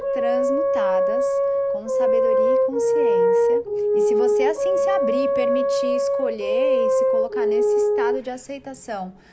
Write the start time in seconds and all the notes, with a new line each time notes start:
0.00 C#5
1.85 C5
2.72 A#4
3.65 G#4
4.55 C#5
6.39 C5
7.29 G#4